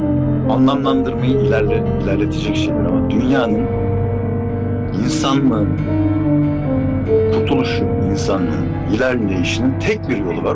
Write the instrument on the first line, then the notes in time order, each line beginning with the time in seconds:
tuba
0.00 D4
0.43 C4
0.83 A#3
1.27 G#3
1.66 A#3
2.04 D#3
2.45 D#4
2.66 D4
2.89 C4
3.28 A#3
5.01 D#3
5.86 D#4
6.23 D4
6.64 C4
7.06 A3
7.47 A#3